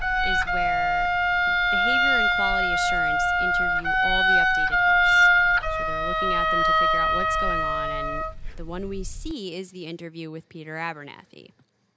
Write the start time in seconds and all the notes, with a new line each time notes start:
0.00 F#5
0.46 F5
3.83 F#5
4.71 F5
5.61 D#5